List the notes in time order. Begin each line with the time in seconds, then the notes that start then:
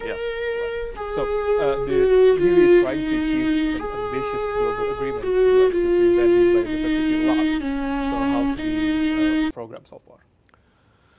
0.00 A#4
0.95 G#4
1.89 F#4
2.38 F4
2.87 D#4
3.79 G#4
5.23 F#4
5.71 F4
6.65 D#4
7.60 C#4
8.58 D#4